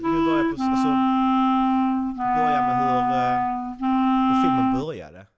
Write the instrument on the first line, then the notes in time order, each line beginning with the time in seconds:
clarinet
0.00 E4
0.56 C4
2.15 B3
3.79 C4